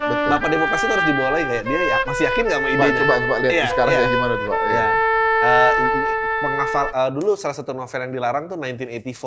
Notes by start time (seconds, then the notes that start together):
0.00 D4
0.40 G4
1.65 C5
2.06 B4
2.44 A4
3.68 B4
4.50 A4